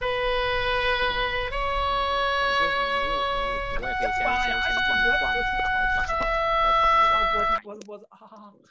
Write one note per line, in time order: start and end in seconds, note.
0.01 1.51 B4
1.51 3.79 C#5
3.82 6.08 F#5
6.08 7.58 E5